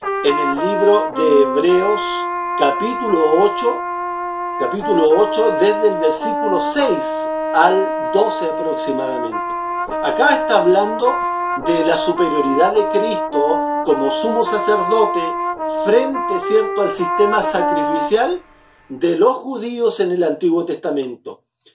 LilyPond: \new Staff \with { instrumentName = "trombone" } { \time 4/4 \tempo 4 = 106 g'8 f'8 dis'4 c'4 f'4~ | f'1~ | f'8 d'8 dis'2 d'4 | dis'1~ |
dis'8 f'4 dis'2 f'8~ | f'8 dis'4 f'4 dis'4 d'8~ | d'8 dis'4 f'2 dis'8~ | dis'8 f'8 g'4 f'8. dis'16 d'4 | }